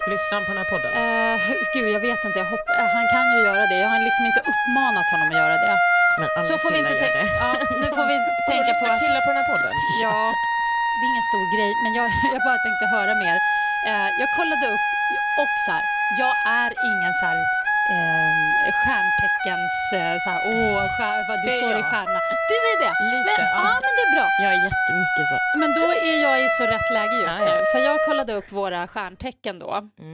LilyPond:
\new Staff \with { instrumentName = "trumpet" } { \time 4/4 \tempo 4 = 68 dis''2. f''4 | g''4 gis''4 f''4 dis''4~ | dis''4 f''2 ais''4~ | ais''2 fis''4 gis''4~ |
gis''2. fis''4 | gis''2 fis''2~ | fis''4 e''4 fis''4 g''4 | fis''4 e''2 dis''4 | }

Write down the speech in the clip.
Lyssnar han på den här podden? Uh, gud, jag vet inte. Jag hopp- han kan ju göra det. Jag har liksom inte uppmanat honom att göra det. Men alla Så får vi killar inte gör det. ja, Nu får vi tänka på att... killar på den här podden? Ja, det är ingen stor grej, men jag, jag bara tänkte höra mer. Eh, jag kollade upp, och så här, jag är ingen så här, eh, stjärnteckens, eh, så här, åh, stjär, vad det, Det står i jag. stjärnorna. Du är det? Lite, men, ja. ja. men det är bra. Jag är jättemycket så. Men då är jag i så rätt läge just Ja, ja. nu. För jag kollade upp våra stjärntecken då.